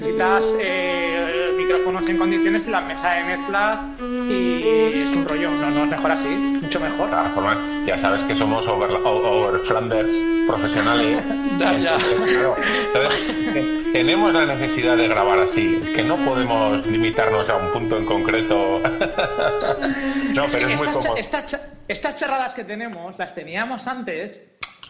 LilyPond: \new Staff \with { instrumentName = "viola" } { \time 4/4 \tempo 4 = 91 a4 cis'4 fis'4 e'4 | cis'2 b4 a8 cis'8 | d'4 cis'4 d'2 | cis'4 fis'2 e'4 |
d'4 cis'4 fis'4 gis'4 | dis'4 e'4 dis'8 e'8 fis'8 e'8 | dis'8 cis'16 c'16 cis'8 e'8 a'8 gis'8 e'4~ | e'4 gis'4 cis'4 d'4 | }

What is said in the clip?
Necesitas eh, micrófonos en condiciones y la mesa de mezclas y es un rollo. No, no es mejor así, mucho mejor. De todas formas, ya sabes que somos over, o- over Flanders profesionales. Ya, ya. Claro. Entonces, te- tenemos la necesidad de grabar así. Es que no podemos limitarnos a un punto en concreto. no, pero es muy cómodo. estas estas charradas que tenemos las teníamos antes,